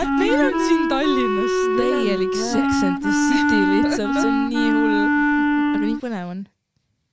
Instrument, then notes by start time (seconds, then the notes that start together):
clarinet
0.01 C#4
0.26 D4
0.50 E4
1.00 F#4
2.49 C#4
3.00 D4
4.00 C#4
4.51 D4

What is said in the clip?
meil on siin Tallinnas täielik Sex and the City lihtsalt, see on nii hull. aga nii põnev on.